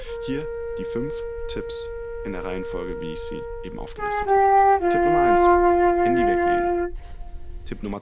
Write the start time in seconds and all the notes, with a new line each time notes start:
0.00 A#4
3.98 G#4
4.26 G4
4.79 F4